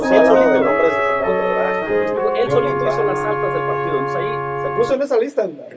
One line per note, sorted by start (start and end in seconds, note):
0.00 0.63 C4
0.00 0.64 D#4
0.00 0.60 D#5
0.00 0.32 G#5
0.34 0.61 F#5
0.60 1.25 C#4
0.60 1.22 G#4
0.60 1.84 C#5
0.60 1.23 E5
1.22 1.87 F#3
1.22 1.84 A4
1.22 2.15 D#5
1.85 2.47 G#3
1.85 2.15 G#4
1.85 2.45 C5
2.15 2.46 F#4
2.15 4.94 C#5
2.45 4.94 C#3
2.45 4.94 F4
2.45 4.93 G#4